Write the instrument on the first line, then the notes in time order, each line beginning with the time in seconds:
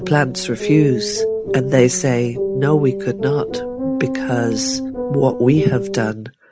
tuba
0.00 F#3
0.58 G#3
1.15 A3
1.46 G3
1.76 F#3
2.34 G3
3.19 A3
3.50 B3
3.77 C4
4.94 B3
5.56 G3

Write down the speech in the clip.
plants refuse and they say, no, we could not because what we have done